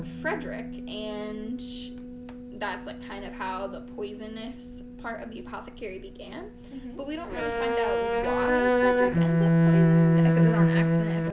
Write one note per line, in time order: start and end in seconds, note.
0.00 7.39 B3
7.39 8.25 A#3
8.25 9.11 B3
9.13 11.30 E3